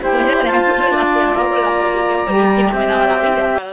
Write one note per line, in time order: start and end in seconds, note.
0.00 0.47 E4
0.00 0.45 G4
0.00 0.91 C5
0.00 0.47 G5
0.47 0.89 F4
0.47 2.27 F4
0.47 1.36 A5
0.89 1.34 D4
0.89 2.71 D5
1.36 2.26 A#3
1.36 2.71 A#5
2.27 2.72 G3
2.27 3.58 G4
2.71 3.58 C4
2.71 3.58 E5
2.71 3.58 G5